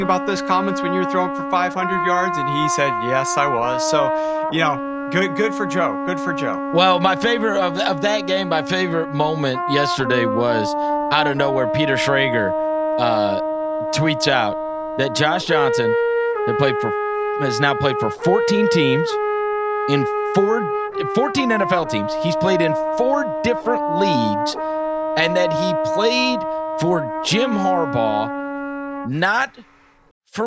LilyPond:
\new Staff \with { instrumentName = "trombone" } { \time 4/4 \tempo 4 = 66 cis'2 f'2 | dis'4 cis'2.~ | cis'2~ cis'8 f'8 c'8 d'8~ | d'8 dis'2.~ dis'8~ |
dis'4 ais'4 gis'2 | ais'4 gis'2 g'8 f'8 | dis'2 d'4 dis'4~ | dis'2 cis'2 | }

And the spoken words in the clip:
about those comments when you were throwing for 500 yards? And he said, yes, I was. So, you know, good, good for Joe. Good for Joe. Well, my favorite of, of that game, my favorite moment yesterday was out of nowhere. Peter Schrager uh, tweets out that Josh Johnson had played for has now played for 14 teams in four 14 NFL teams. He's played in four different leagues, and that he played for Jim Harbaugh, not for